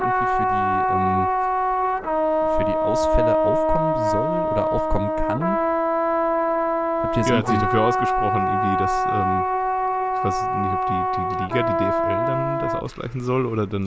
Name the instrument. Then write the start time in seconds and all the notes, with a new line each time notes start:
trombone
0.00 F#4
2.03 D#4
5.40 E4
7.46 F#4
11.49 E4